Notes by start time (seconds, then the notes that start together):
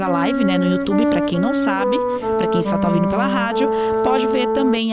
0.00 C#4
0.88 D4
1.31 C#4
1.75 B3
2.20 A3
2.63 G3
3.48 A3